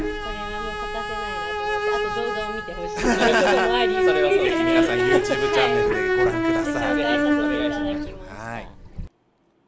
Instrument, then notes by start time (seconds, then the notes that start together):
cello
0.00 G#4
3.06 F#4
4.49 E4
4.86 F#4
5.19 G#4
5.93 F#4
6.29 E4
6.63 D4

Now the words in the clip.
これはもう欠かせないなと思ってあと動画を見てほしい。っていうこともあり、それはぜひ皆さん YouTube チャンネルでご覧ください、紹介させていただきましはい